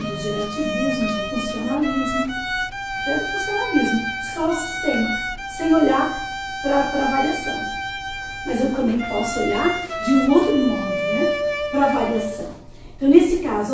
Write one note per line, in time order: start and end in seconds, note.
0.00 1.79 D#5
1.82 2.27 E5
2.28 2.71 F#5
2.71 4.48 G5
4.48 5.37 F#5
5.37 8.95 G5
8.98 9.88 F5
9.89 10.29 E5
10.29 12.53 D5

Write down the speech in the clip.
do gerativismo, do funcionalismo, até do funcionalismo, só o sistema, sem olhar para a variação. Mas eu também posso olhar de um outro modo, né? Para variação. Então, nesse caso,